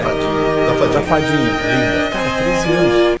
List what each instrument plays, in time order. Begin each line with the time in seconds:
0.00 cello D#3, viola G4, violin A#4 D#5
1.04 cello D#4, viola A#4, violin D#5 G5
1.60 cello D4
2.10 cello C4, viola C5, violin G#5
2.64 cello A#3, viola F4, violin D5